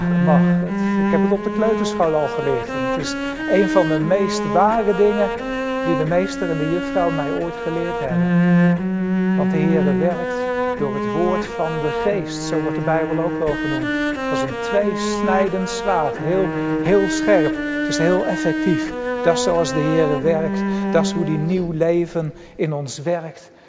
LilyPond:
\new Staff \with { instrumentName = "cello" } { \time 4/4 \tempo 4 = 89 f4 g4 gis4 ais4 | c'8 cis'8 dis'4 gis4 ais4 | c'4 cis'2 ais4 | f4 fis2 b4 |
gis4 ais4 dis2 | dis'8 d'8 c'8 ais8 gis4 ais4 | dis4 dis'4 d'4 dis'4 | b4 c'4 g2 | }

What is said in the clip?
mag. ik heb het op de kleuterschool al geleerd. En het is een van de meest ware dingen die de meester en de juffrouw mij ooit geleerd hebben. Want de Heere werkt door het woord van de geest. Zo wordt de Bijbel ook wel genoemd. Als een tweesnijdend zwaard. Heel, heel scherp. Het is heel effectief. Dat is zoals de Heere werkt. Dat is hoe die nieuw leven in ons werkt.